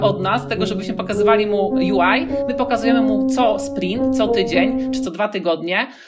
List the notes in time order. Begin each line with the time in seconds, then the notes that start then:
0.00 C#3
0.55 F#3
1.13 G#3
1.70 C4
2.29 C#4
2.82 C4
3.38 C#4
3.96 C4
4.26 A#3
4.53 C4